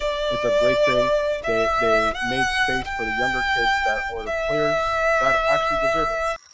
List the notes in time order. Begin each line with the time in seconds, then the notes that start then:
0.00 D5
1.43 E5
2.14 F#5
2.84 G5
4.25 E5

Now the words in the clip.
It's a great thing. They they made space for the younger kids that are the players that actually deserve it.